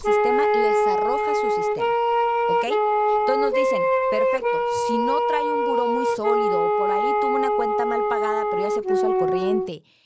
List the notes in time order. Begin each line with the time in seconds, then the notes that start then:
0.03 G#4
1.76 A#4
2.66 G#4
3.51 C5
4.41 A#4
6.19 G#4
8.81 F#4